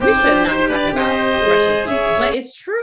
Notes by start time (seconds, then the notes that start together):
0.00 C4 D#4 G4 C5
0.21 D4 F4
0.46 D#4 G4 C5
0.68 D4 B4 D5
0.92 C4 C5 D#5
1.40 G#3 G#4
1.85 C#4 C#5 E5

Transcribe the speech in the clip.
We should not be talking about brushing teeth, but it's true.